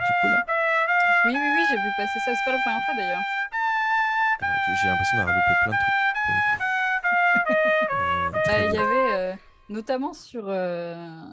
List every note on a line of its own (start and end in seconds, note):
0.00 0.44 F5
0.47 0.87 E5
0.87 1.31 F5
1.33 1.75 G#5
1.75 3.50 G5
3.51 4.39 A5
4.41 5.26 G5
5.26 5.70 F5
5.71 6.14 G5
6.14 6.58 G#5
6.59 7.02 F#5
7.03 7.45 F5
7.45 7.88 D#5
7.88 8.32 C#5
8.33 8.76 D#5
8.77 9.21 C5